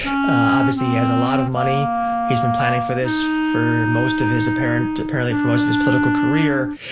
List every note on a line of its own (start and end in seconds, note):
0.04 0.75 C#4
0.75 1.50 C4
1.53 3.01 A#3
3.01 5.26 D#4
5.27 6.77 D4